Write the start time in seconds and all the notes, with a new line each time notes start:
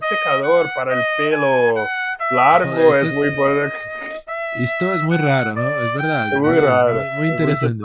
0.01 D#5
0.42 F#5
0.88 D#5
1.30 G#5
1.75 F#5
2.19 E5
2.60 D#5
4.27 E5
5.10 F#5
5.55 D5
5.98 G5
6.42 F#5
6.86 E5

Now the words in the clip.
secador para el pelo largo Joder, es es- muy bueno. Esto es muy raro, ¿no? Es verdad. Es Es muy raro, Muy, muy es muy interesante.